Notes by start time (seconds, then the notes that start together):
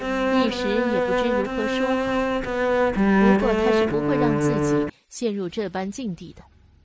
0.00 C4
0.49 B3
1.45 C4
2.44 B3
2.96 G3
3.39 A3
3.90 D3